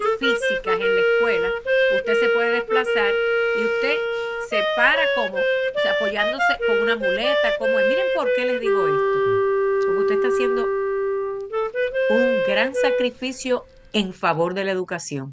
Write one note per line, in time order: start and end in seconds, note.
0.00 0.18 A4
0.21 0.40 A#4
0.40 0.61 C5
0.65 0.80 A4
0.80 1.62 A#4
1.65 2.04 C5
2.04 2.66 A#4
2.67 2.84 A4
2.84 4.49 A#4
4.50 4.91 D#5
4.93 5.33 C#5
5.33 5.74 C5
5.74 6.15 D5
6.16 6.37 D#5
6.37 6.58 F5
6.59 7.00 A#4
7.00 7.20 C5
7.22 7.60 D5
7.60 8.22 C5
8.22 8.62 B4
8.62 11.50 G4
11.50 11.70 A4
11.73 11.92 B4
11.92 12.72 C5
12.72 13.14 B4